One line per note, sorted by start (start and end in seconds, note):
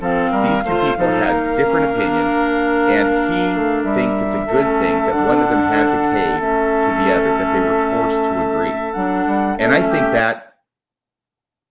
0.00 0.32 F3
0.00 0.64 C4
0.00 0.31 A4
0.00 3.83 F5
0.31 0.63 G3
0.31 0.63 A#4
0.63 0.95 A3
0.63 0.96 F4
0.63 0.97 C5
0.96 1.26 F3
0.96 1.59 D#4
0.96 1.27 A4
1.26 3.50 A#3
1.26 4.45 A#4
1.65 1.93 C#4
1.93 4.48 D4
3.54 3.84 A3
3.83 4.47 G3
3.83 5.11 E5
4.45 5.11 A3
4.45 5.11 C#4
4.45 9.88 A4
5.11 6.39 D3
5.11 6.39 D4
5.11 6.38 F#5
6.40 8.95 A3
6.40 8.94 C#4
6.40 8.93 E5
8.93 9.26 F#3
8.93 9.57 D4
8.93 9.56 F#5
9.26 9.56 G3
9.56 10.20 A3
9.56 10.21 C#4
9.56 10.21 E5
9.89 10.21 G4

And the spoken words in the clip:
these two people had different opinions, and he thinks it's a good thing that one of them had to cave to the other, that they were forced to agree. And I think that